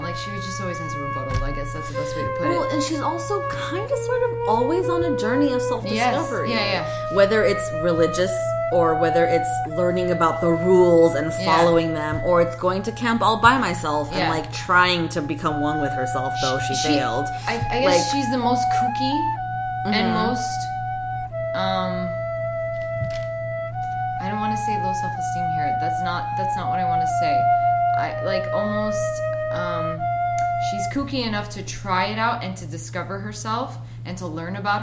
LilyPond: \new Staff \with { instrumentName = "flute" } { \time 4/4 \tempo 4 = 62 cis''2 c''4 cis''4 | ais'4 b'4 cis''4 dis''4~ | dis''8 e''8 fis''4 e''2~ | e''4 gis''2. |
fis''2 gis''4 fis''8 gis''16 a''16 | fis''2 e''2~ | e''8 fis''8 gis''4 fis''4 gis''8 fis''8 | f''4 dis''2 f''4 | }